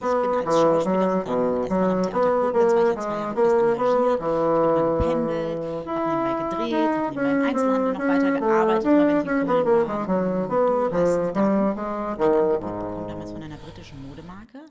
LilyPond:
\new Staff \with { instrumentName = "bassoon" } { \time 4/4 \tempo 4 = 143 b4 e4 fis4 b,4 | fis4 b4 ais4 gis4 | ais4 b4 e2~ | e2 e'2 |
dis'4 cis'4 c'4 cis'4 | a4 d'4 cis'8 b8 ais8 gis8 | fis4 b4 f4 g4 | gis4 dis4 gis,2 | }